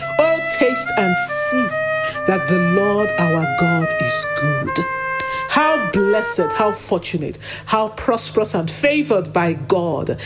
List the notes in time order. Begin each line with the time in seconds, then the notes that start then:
0.00 E5
0.85 F5
1.28 D5
1.70 D#5
2.14 D5
2.97 D#5
3.41 F5
3.80 D#5
4.22 D5
4.66 C5
5.51 D5
5.95 A#4
6.38 A4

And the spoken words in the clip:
Oh, taste and see that the Lord our God is good. How blessed, how fortunate, how prosperous and favored by God